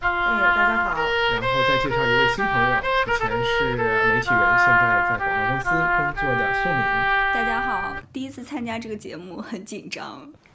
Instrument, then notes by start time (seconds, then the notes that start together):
oboe
0.01 F4
0.95 A#4
1.41 C5
1.89 A#4
2.37 G4
2.82 C5
3.06 A#4
3.19 A4
3.29 A#4
3.77 A4
4.25 F4
5.18 G4
5.64 F4
6.15 G4